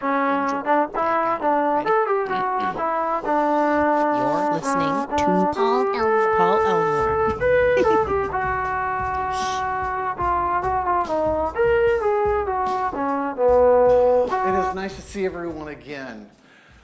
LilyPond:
\new Staff \with { instrumentName = "trombone" } { \time 4/4 \tempo 4 = 130 cis'4. d'8 e'4 d'4 | a'8 g'8 fis'4 e'4 d'4~ | d'2 cis'4 d'4 | g'4 a'2. |
b'4 a'8 g'8 fis'2~ | fis'2 f'4 fis'8 f'8 | dis'4 ais'4 gis'4 fis'4 | cis'4 b2 fis'4 | }